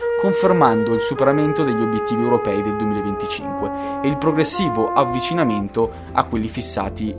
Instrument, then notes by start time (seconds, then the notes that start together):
trombone
0.00 A#4
1.15 G#4
3.39 C#4
4.52 F4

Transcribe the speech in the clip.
confermando il superamento degli obiettivi europei del 2025 e il progressivo avvicinamento a quelli fissati